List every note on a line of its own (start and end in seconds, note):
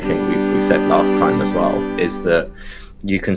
0.00 2.32 G3
0.00 2.31 B3
0.00 2.31 D4
0.00 2.34 G4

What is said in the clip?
think we we said last time as well is that you can